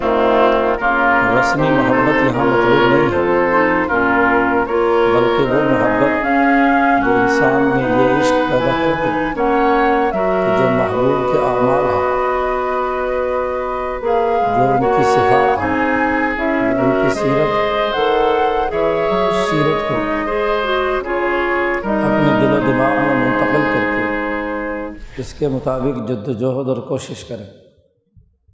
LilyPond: <<
  \new Staff \with { instrumentName = "flute" } { \time 4/4 \tempo 4 = 77 f'4 ais'4 c''4 cis''4 | c''4 ais'4 cis''4 dis''4 | f''4 fis''2 gis''4 | fis''4 e''4 dis''2~ |
dis''2 f''4 fis''4 | gis''4 e''4 dis''4 fis''4 | e''4 dis''2 cis''4 | dis''4 c''2. | }
  \new Staff \with { instrumentName = "oboe" } { \time 4/4 c'4 f'4 g'8 a'8 ais'4 | a'4 f'4 ais'4. gis'8~ | gis'4 fis'4 b'2 | cis''4 ais'4 b'2~ |
b'2. cis''4 | gis'4. ais'8 c''2 | cis''2 c''4 gis'4 | ais'4 gis'2. | }
  \new Staff \with { instrumentName = "clarinet" } { \time 4/4 a4 ais4 dis'4 f'4~ | f'8 dis'8 cis'4 f'4 dis'4 | cis'2 dis'4 e'8 dis'8 | cis'4 fis'2.~ |
fis'2 gis'4 fis'4 | dis'4 e'8 fis'8 gis'4 a'4 | gis'4. dis'8 gis'8 fis'8 f'4 | dis'1 | }
  \new Staff \with { instrumentName = "bassoon" } { \time 4/4 dis4 cis4 c4 ais,4 | f,4 ais,4 ais4 c'4 | cis'4 ais4 b4 e4 | ais4 fis4 b2~ |
b2 ais8 gis8 ais4 | c'4 cis'4 gis4 dis4 | e8 fis8 gis2 cis4 | g4 gis2. | }
>>